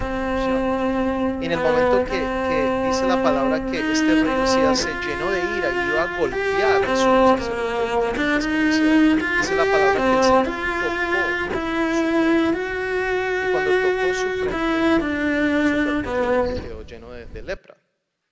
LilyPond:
\new Staff \with { instrumentName = "cello" } { \time 4/4 \tempo 4 = 116 c'2. b4 | c'2.~ c'16 dis'8.~ | dis'16 c'4 f'2~ f'8.~ | f'16 g'4 c'4 ais4. d'16~ |
d'16 dis'4. f'8 g'4 c'8.~ | c'16 f'2 e'4.~ e'16~ | e'16 fis'2.~ fis'8. | e'4 d'2 b4 | }